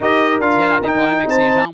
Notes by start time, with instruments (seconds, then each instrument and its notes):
0.00 tuba D#4, trombone G4, horn A#4, trumpet D#5
0.39 tuba D4, trombone F4, trumpet F5
0.83 tuba D#4, trombone D#4, trumpet G5
1.26 tuba C4, horn C5, trumpet A5